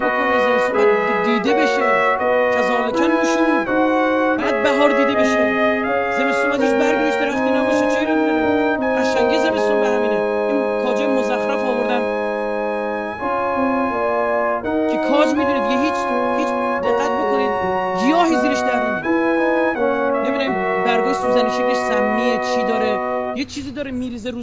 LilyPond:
<<
  \new Staff \with { instrumentName = "trumpet" } { \time 4/4 \tempo 4 = 82 dis''4 e''4 fis''8 e''8 dis''4 | gis''4 fis''4 e''4 dis''4 | f''4 g''4 gis''4 g''4 | gis''8 g''8 gis''2.~ |
gis''1 | fis''4 gis''2 ais''4~ | ais''4 fis''4 gis''4 fis''8 e''8~ | e''4 dis''2. | }
  \new Staff \with { instrumentName = "horn" } { \time 4/4 b'2 cis''4 b'4~ | b'4 c''4 cis''4 dis''4 | cis''2 c''4 ais'4 | c''1~ |
c''2 cis''4 d''4 | ais'8 c''8 cis''2.~ | cis''4 dis''4 b'4 cis''4 | ais'4 b'2. | }
  \new Staff \with { instrumentName = "trombone" } { \time 4/4 fis'4 gis'4 fis'2 | e'4 fis'4 gis'2~ | gis'4 ais'4 dis'2~ | dis'1~ |
dis'2 f'2 | dis'4 f'2 fis'4~ | fis'2 e'8 dis'8 cis'4 | fis'1 | }
  \new Staff \with { instrumentName = "tuba" } { \time 4/4 b4 gis4 ais4 b4 | e'4 dis'4 cis'4 c'4 | cis'4 c'8 ais8 c'8 d'8 dis'8 d'8 | c'8 ais8 gis2.~ |
gis2 cis'8 c'8 ais4 | dis'4 cis'4 b4 ais8 gis8 | fis4 b4 e'4 ais4 | fis4 b2. | }
>>